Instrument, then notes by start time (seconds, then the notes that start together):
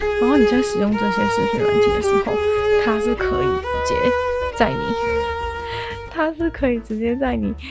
violin
0.00 G#4
0.92 A#4
1.58 G#4
2.02 G4
2.26 G#4
3.19 F#4
3.63 B4
4.51 A#4